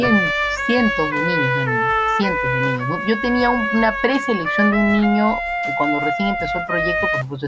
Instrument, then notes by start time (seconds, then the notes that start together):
trumpet
0.02 D5
0.56 C#5
1.11 B4
1.66 A4
2.22 B4
2.79 C#5
4.44 D5
4.72 E5
5.02 F5
6.68 D#5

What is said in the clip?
cientos de niños, Dani, cientos de niños. Yo tenía una preselección de un niño que cuando recién empezó el proyecto, por supuesto